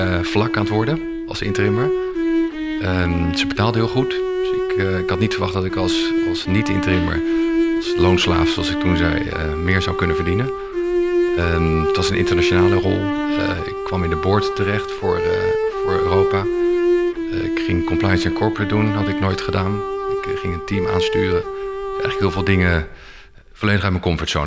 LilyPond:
\new Staff \with { instrumentName = "viola" } { \time 4/4 \tempo 4 = 84 e'2 fis'4 e'8 dis'8 | cis'4 fis'2. | e'4 d'4 e'4 f'8 e'8 | d'4 g'2 f'4 |
g'4 f'4 d'4 g'4~ | g'4 a'4 g'4 f'4 | e'2 d'4 g'4~ | g'4 a'4 g'2 | }